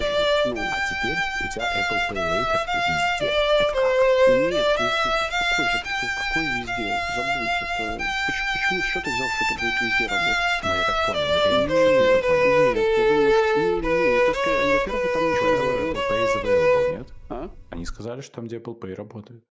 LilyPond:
\new Staff \with { instrumentName = "violin" } { \time 4/4 \tempo 4 = 113 d''4 g''2 f''4 | e''4 f''4 d''4 c''4~ | c''8 d''8 e''4 f''4 g''4~ | g''8 f''2~ f''8 g''4~ |
g''4 a''4 g''4 f''4 | e''4 d''4 c''4 b'4 | a'2 b'4 cis''4 | b'2 cis''4 b'4 | }